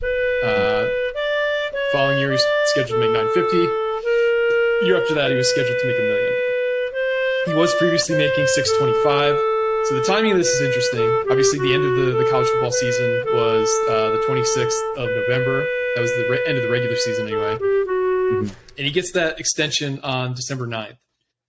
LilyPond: \new Staff \with { instrumentName = "clarinet" } { \time 4/4 \tempo 4 = 104 b'2 d''4 cis''4 | d''4 a'2 ais'4~ | ais'4 b'2. | c''4 d''4 c''4 a'4~ |
a'2 b'4 a'8 g'8 | fis'4 a'4 b'4 a'4~ | a'2 b'2~ | b'2 a'8 g'8 fis'4 | }